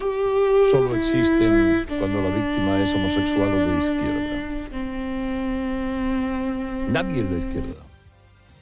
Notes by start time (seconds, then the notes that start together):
0.00 G4
0.91 E4
1.89 D4
4.70 C4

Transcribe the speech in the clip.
solo existen cuando la víctima es homosexual o de izquierda. Nadie en la izquierda